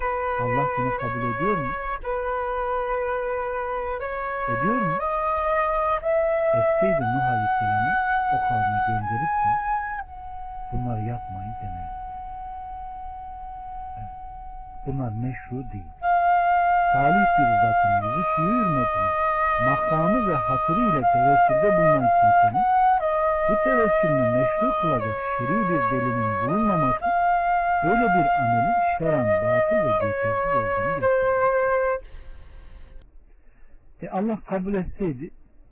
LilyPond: \new Staff \with { instrumentName = "flute" } { \time 4/4 \tempo 4 = 60 b'4 cis''4 b'2 | cis''4 dis''4 e''4 fis''4~ | fis''4 gis''4 fis''2~ | fis''1 |
f''2 dis''2~ | dis''4 f''8 dis''8 f''8 fis''8 dis''4~ | dis''4 cis''4. dis''8 f''4~ | f''4 dis''4 cis''4 c''4 | }